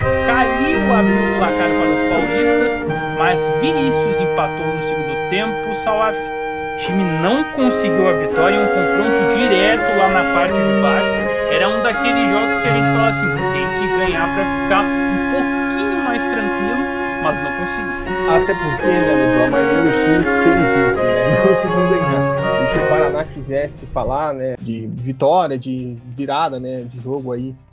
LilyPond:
<<
  \new Staff \with { instrumentName = "trumpet" } { \time 4/4 \tempo 4 = 83 dis''2 f''2 | g''1~ | g''2~ g''8 dis''4 f''8~ | f''8 fis''4 f''4 dis''4.~ |
dis''8 f''2 ais''4 gis''8~ | gis''1~ | gis''4 ais''4 gis''4 fis''4 | f''4 dis''4 cis''4 dis''4 | }
  \new Staff \with { instrumentName = "horn" } { \time 4/4 c''4 ais'4 c''4 ais'4~ | ais'1~ | ais'2~ ais'8 gis'4.~ | gis'8 ais'8 c''8 cis''2 c''8~ |
c''8 cis''2.~ cis''8~ | cis''1~ | cis''2 c''4 ais'4 | gis'8 ais'8 c''4 cis''4. c''16 ais'16 | }
  \new Staff \with { instrumentName = "cello" } { \time 4/4 g'4. f'8 dis'4 d'4 | dis'1~ | dis'2.~ dis'8 cis'8~ | cis'4 dis'8 f'8 cis'8 ais'4 gis'8~ |
gis'2~ gis'8 fis'4 f'8~ | f'1~ | f'4 fis'8 f'8 dis'4 cis'8 dis'8 | f'8 fis'8 gis'2 ais'8 fis'8 | }
  \new Staff \with { instrumentName = "double bass" } { \time 4/4 c'4 g4 gis4 ais4 | dis1~ | dis4. dis'4 c'4 b8~ | b8 ais4 gis4 g4 gis8~ |
gis8 cis'4 cis4 fis4 cis'8~ | cis'1~ | cis'4 fis4 gis4 ais8 c'8 | cis'4 gis8 fis8 f8 cis8 fis8 dis8 | }
>>